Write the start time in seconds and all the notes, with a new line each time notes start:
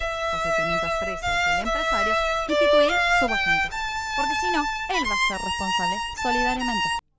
0.00 E5
1.21 F5
1.65 E5
2.49 D5
2.89 F5
3.28 G5
3.71 A5
4.93 B5
5.04 C6
5.33 A#5
6.16 A5
6.59 A#5